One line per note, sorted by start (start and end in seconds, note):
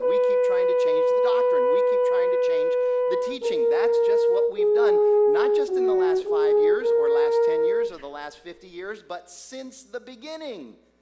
0.00 3.40 B4
3.41 4.54 A#4
4.54 5.67 G#4
5.67 6.24 F#4
6.25 6.81 G#4
6.81 7.94 A#4